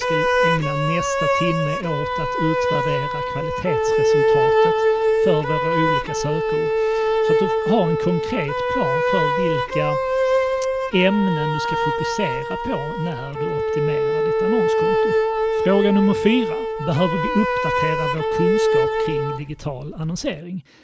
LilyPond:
\new Staff \with { instrumentName = "violin" } { \time 4/4 \tempo 4 = 99 b'4 cis''2 b'4~ | b'2 a'2~ | a'4 b'4 a'2~ | a'2 b'2 |
c''2 ais'2~ | ais'2 a'2~ | a'1 | b'2 a'2 | }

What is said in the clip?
ska ägna nästa timme åt att utvärdera kvalitetsresultatet för våra olika sökord. Så att du har en konkret plan för vilka ämnen du ska fokusera på när du optimerar ditt annonskonto. Fråga nummer fyra. Behöver vi uppdatera vår kunskap kring digital annonsering?